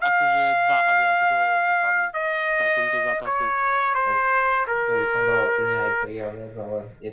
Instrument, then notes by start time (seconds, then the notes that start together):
trumpet
0.00 F5
2.13 D#5
3.25 C#5
3.94 C5
4.67 A#4